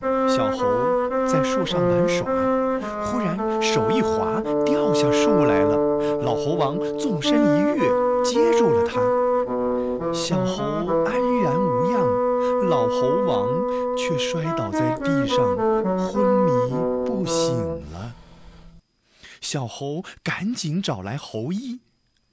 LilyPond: \new Staff \with { instrumentName = "bassoon" } { \time 4/4 \tempo 4 = 108 c'4 b4 c'4 f4 | c'4 gis4 a2 | d1~ | d4 d'4 b4 ais4 |
b4 b,4 e8 fis8 gis8 e8 | b1~ | b2 e'8 dis'8 cis'8 b8 | a8 fis8 b4 b,4 e4 | }